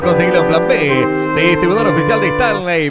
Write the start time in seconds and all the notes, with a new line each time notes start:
0.00 F3 B3 D4 G4
0.86 D#3 C4 G4 C5
1.32 A4
1.73 D3 F4 B4 D5